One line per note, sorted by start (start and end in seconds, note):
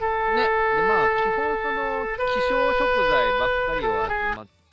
0.00 2.18 A4
2.18 3.81 B4
3.82 4.08 A4
4.08 4.35 G#4